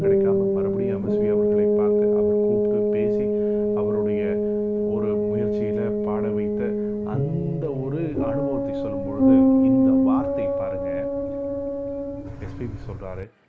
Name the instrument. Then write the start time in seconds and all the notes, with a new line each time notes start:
tuba
0.00 G3
1.06 G#3
7.12 C#3
8.17 C#4
9.18 C4
10.17 C#4